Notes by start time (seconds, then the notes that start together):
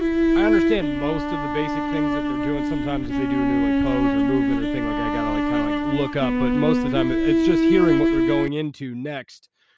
0.00 E4
0.80 D4
3.09 C#4
4.61 D4
6.19 B3
6.94 E4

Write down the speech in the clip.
I understand most of the basic things that they're doing. Sometimes if they do a new like pose or movement or thing, like I gotta like kind of like look up. But most of the time, it's just hearing what they're going into next,